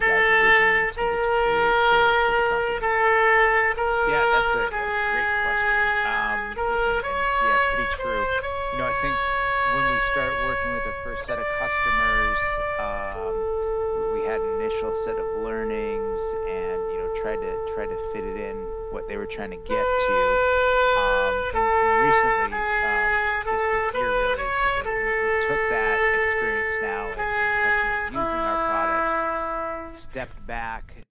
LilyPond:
\new Staff \with { instrumentName = "oboe" } { \time 4/4 \tempo 4 = 64 a'4 ais'2 a'4 | ais'4 gis'2 ais'8 cis''8~ | cis''8 c''8 cis''2. | d''2 a'2~ |
a'1~ | a'4 b'2 a'4 | gis'4 a'8 b'8 cis''8 a'4.~ | a'4 gis'4 e'2 | }